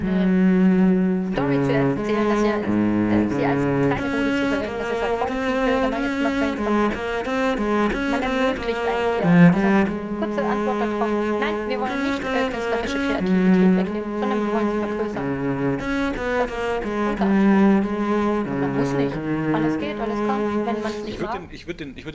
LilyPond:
\new Staff \with { instrumentName = "cello" } { \time 4/4 \tempo 4 = 91 fis2 cis4 gis4 | gis,4 cis4 cis'4 ais4 | c'4 cis'4 gis8 ais8 c'8 gis8 | cis'8 c'8 ais4 f8 g8 gis4~ |
gis2 cis'8 c'8 ais8 cis'8 | fis4 gis2 cis4 | cis'8 b8 ais8 gis8 g4 gis4 | cis4 dis4 gis2 | }